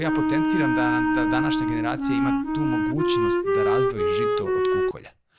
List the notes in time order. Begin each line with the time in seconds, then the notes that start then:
0.00 D#4
1.96 C#4
2.43 D#4
2.95 F4
3.43 G4
3.94 G#4
4.43 F#4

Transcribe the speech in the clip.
ja potenciram da, da današnja generacija ima tu mogućnost da razdvoji žito od kukolja.